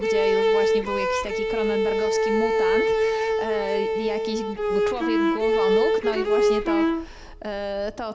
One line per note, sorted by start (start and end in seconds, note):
0.00 0.83 A4
0.85 1.26 B4
1.28 4.55 A4
4.55 4.97 G#4
5.00 5.39 E4
5.39 6.02 A4
6.02 6.12 G#4
6.14 6.24 F#4
6.24 6.65 G#4
6.65 7.06 E4